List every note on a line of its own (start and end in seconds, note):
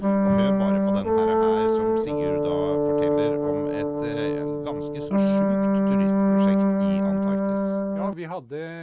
0.00 1.02 G3
1.03 2.04 A3
2.04 5.09 D3
5.09 8.13 G3